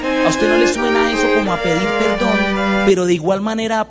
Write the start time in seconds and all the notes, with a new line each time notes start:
0.00 C4 D#4 C5 G#5
0.38 D4 F4
0.73 D#4 G4 A#4 G5
1.12 G#4 C5
1.45 A#3 A#4 D5 F5
1.82 G#3
2.17 G3 B4 G5
2.55 F5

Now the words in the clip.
¿A usted no le suena eso como a pedir perdón, pero de igual manera a